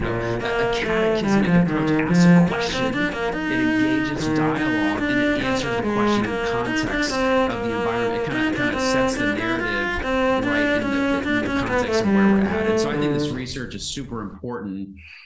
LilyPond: \new Staff \with { instrumentName = "cello" } { \time 4/4 \tempo 4 = 144 ais,4 ais4 a4 g8 f8 | dis4 f4 ais8 c'8 d'8 ais8 | dis'2 dis4 dis'4 | d'4 c'8 ais8 gis4 ais4 |
dis'8 d'8 c'4 ais2 | dis'8 d'8 c'4 d'8 e'8 f'4 | c'4 d'4 cis'4 d'8 cis'8 | b8 a8 g4 a4 d4 | }